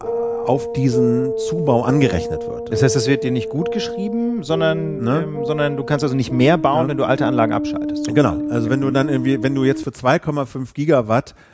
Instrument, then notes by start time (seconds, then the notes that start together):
tuba
0.02 A#3
0.90 A3
1.81 A#3
2.69 A3
3.58 A#3
4.49 G3
5.33 A#3
6.28 D#4
7.15 D4
8.95 D#4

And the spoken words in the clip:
auf diesen Zubau angerechnet wird. Das heißt, das wird dir nicht gut geschrieben, sondern, ne? ähm, sondern du kannst also nicht mehr bauen, ja. wenn du alte Anlagen abschaltest. So genau. Also wenn du dann irgendwie, wenn du jetzt für 2,5 Gigawatt